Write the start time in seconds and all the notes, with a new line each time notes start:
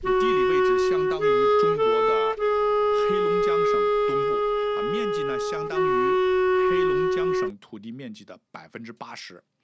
0.03 F#4
1.18 G#4
1.76 A4
2.37 G#4
5.72 F#4